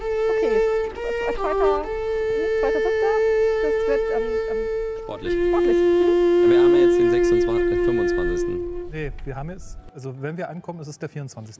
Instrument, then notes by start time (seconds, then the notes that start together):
viola
0.00 A4
0.95 A#4
1.36 G4
1.83 A4
5.24 F4